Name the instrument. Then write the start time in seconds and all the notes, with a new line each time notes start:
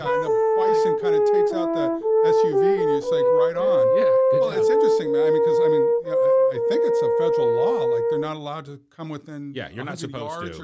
horn
0.04 B4
0.25 A4
1.00 G#4
1.50 E4
2.01 A4
2.51 G4
2.76 A4
3.02 B4
3.54 C5
4.52 A4
5.02 A#4
6.04 C5
6.53 A#4